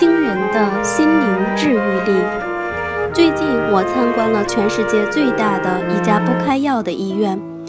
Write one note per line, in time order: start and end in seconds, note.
0.00 0.35 D#4
0.00 0.34 G4
0.00 0.35 A#4
0.00 0.68 G5
0.35 1.04 G#3
0.35 0.70 G#4
0.35 0.68 C5
0.68 1.71 A#4
0.68 1.36 D5
0.68 1.39 F5
1.04 1.72 G3
1.36 2.38 D#5
1.36 1.54 G5
1.54 1.71 G#5
1.71 2.40 G#3
1.71 2.05 C5
1.71 3.10 F5
2.10 2.40 G#4
2.40 3.08 A#3
2.40 2.72 F4
2.40 3.08 D5
2.72 2.89 A#4
2.93 3.11 G#4
3.08 3.75 D#3
3.08 3.76 G4
3.08 3.79 A#4
3.08 4.45 D#5
3.75 4.44 A3
3.75 5.13 F4
3.75 4.47 C5
4.45 5.14 A#3
4.45 5.79 A#4
4.45 5.13 D5
5.14 5.79 D#3
5.14 5.82 G4
5.14 6.49 C5
5.79 6.47 F3
5.79 6.15 F4
5.79 6.48 A4
6.15 6.49 D#4